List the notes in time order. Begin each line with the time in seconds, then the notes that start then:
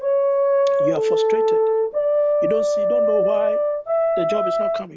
0.00 C#5
0.94 A4
1.93 D5
3.86 E5